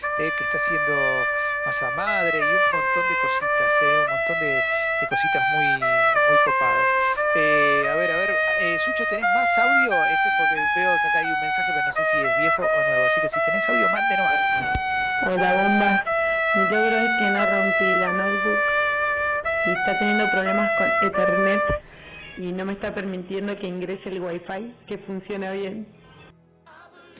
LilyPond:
\new Staff \with { instrumentName = "trumpet" } { \time 4/4 \tempo 4 = 88 d''2. e''8 d''8 | c''4 d''4 e''4. g''8~ | g''8 e''8 d''8 c''4 d''4 dis''8~ | dis''4. f''4 g''4 gis''8~ |
gis''8 fis''4 dis''8 e''8 dis''4 e''8~ | e''8 g''4 fis''4 g''4 e''8~ | e''8 fis''4 e''4 d''4.~ | d''8 e''8 fis''4 e''4 d''4 | }